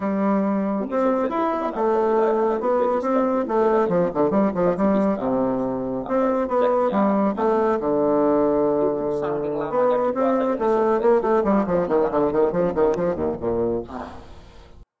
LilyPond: \new Staff \with { instrumentName = "bassoon" } { \time 4/4 \tempo 4 = 139 g2 c'4 e'4 | a2 b4 c'4 | a4 f8 d8 g8 f8 g4 | c2 c'4 b4 |
g4 a4 d2~ | d2~ d8 b4 c'8~ | c'8 a4 ais8 a8 g8 f8 dis8 | d8 dis8 f8 dis8 f8 dis,8 ais,4 | }